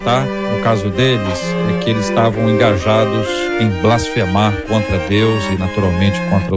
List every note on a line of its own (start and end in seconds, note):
0.00 0.91 G3
0.00 1.39 G4
0.00 0.92 B4
0.00 0.94 D5
0.92 1.40 C4
0.92 1.85 C5
0.92 1.36 D#5
1.36 1.85 F3
1.36 1.86 G#4
1.36 2.29 D5
1.85 2.32 G3
1.85 2.06 G4
1.85 2.33 B4
2.06 2.29 F4
2.33 2.79 C3
2.33 2.78 D#4
2.33 2.80 G4
2.33 2.79 C5
2.78 3.25 C4
2.78 3.25 G4
2.78 3.49 C5
2.78 3.25 D#5
3.25 3.70 D4
3.25 3.72 F4
3.25 3.69 F5
3.49 4.65 A#4
3.69 4.40 D#4
3.69 6.50 D#4
3.69 4.62 G5
4.45 4.66 D4
4.66 4.89 C4
4.66 5.09 C5
4.66 4.98 G#5
4.89 5.11 A#3
4.98 5.10 G5
5.09 5.33 G#3
5.09 5.56 C#5
5.09 5.57 A#5
5.33 5.56 G3
5.57 6.04 G#3
5.57 6.50 C5
5.57 6.50 G#5
6.05 6.50 F3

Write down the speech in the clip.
tá? No caso deles, é que eles estavam engajados em blasfemar contra Deus e, naturalmente, contra